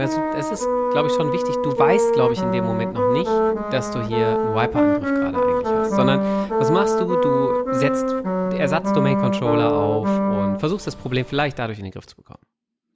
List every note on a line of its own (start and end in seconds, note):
0.00 0.58 D#4
0.58 1.75 B3
1.75 2.34 A#3
2.35 2.94 F#3
2.94 3.23 B3
3.24 3.53 A3
3.53 4.09 G#3
4.09 4.68 A3
4.73 5.00 D4
5.00 5.29 C#4
5.33 5.62 B3
5.63 5.89 A3
5.89 6.48 G3
6.48 7.06 A3
7.06 7.64 B3
7.64 8.23 C4
8.23 8.82 F#3
8.82 9.41 G3
9.42 10.01 D3
10.01 10.60 G3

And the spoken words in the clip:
Also es ist, glaube ich, schon wichtig. Du weißt, glaube ich, in dem Moment noch nicht, dass du hier einen Wiper-Angriff gerade eigentlich hast, sondern was machst du? Du setzt Ersatz-Domain-Controller auf und versuchst das Problem vielleicht dadurch in den Griff zu bekommen.